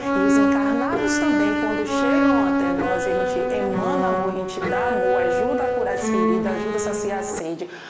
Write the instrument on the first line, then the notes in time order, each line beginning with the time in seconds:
double bass
0.00 C#4
0.96 D4
1.86 C#4
2.82 B3
3.73 F#3
4.67 B3
6.01 A3
6.46 G#3